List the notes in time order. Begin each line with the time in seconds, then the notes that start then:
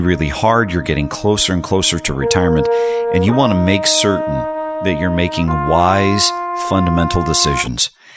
0.00 D#4
2.18 A#3
3.29 D#4
5.46 F4